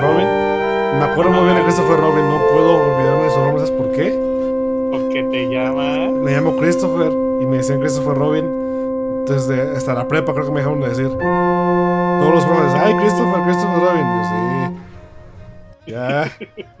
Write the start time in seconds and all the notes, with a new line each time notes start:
0.00 G3 D4 A#4 G5
0.59 E4
1.20 F3 F4 A4 A5
1.77 G3 A#4
2.37 A3 C5
2.99 A#3
3.51 C4 E4 G5
11.19 F3 F4 A5